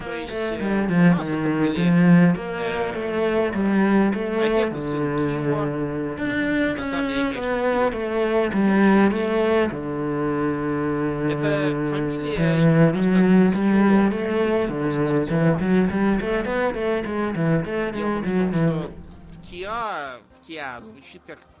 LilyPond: \new Staff \with { instrumentName = "cello" } { \time 4/4 \tempo 4 = 102 ais8 a8 g8 f8 dis4 f4 | ais4 a4 g4 a4 | d2~ d8 d'4 cis'8~ | cis'8 b4 a4 g4 a8~ |
a8 d2.~ d8~ | d4 e4 fis4 g4 | a4 d4 e8 fis8 g8 a8 | b8 a8 gis8 e8 a8 gis8 fis8 e8 | }